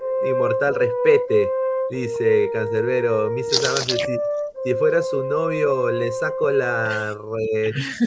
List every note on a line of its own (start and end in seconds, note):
0.00 0.65 C5
0.66 1.28 B4
1.28 1.92 C5
1.93 3.86 A#4
3.87 4.52 D5
4.54 7.10 C5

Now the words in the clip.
inmortal, respete, dice Cancerbero. Mr. Savage, si, si fuera su novio, le saco la re-